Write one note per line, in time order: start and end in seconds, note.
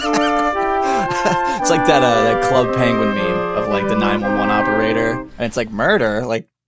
0.00 0.54 D4
0.00 0.52 A4
0.00 0.79 D5
0.00 0.53 F5
0.52 1.06 E4
0.52 1.04 G4
0.52 1.06 G5
0.82 1.61 C5
1.04 1.56 F4
1.04 1.58 F4
1.04 1.58 A5
1.58 2.63 B3
1.58 2.11 D4
1.58 2.62 D5
1.58 2.10 G5
2.10 3.16 G4
2.10 2.61 F5
2.61 3.16 C4
2.61 3.67 C5
2.61 3.14 D#5
3.14 3.68 F3
3.14 3.69 G#4
3.14 4.20 D5
3.69 4.20 G3
3.69 3.95 G4
3.69 4.21 B4
3.96 4.22 F4
4.20 5.25 C3
4.20 5.27 D#4
4.20 5.26 G4
4.20 5.27 C5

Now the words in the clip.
it's like that uh that club penguin meme of like the 911 operator and it's like murder like